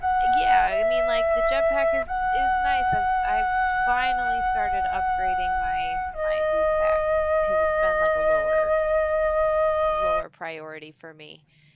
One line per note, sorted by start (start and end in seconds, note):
0.00 0.68 F#5
0.69 2.05 E5
2.07 6.13 F#5
6.13 10.22 D#5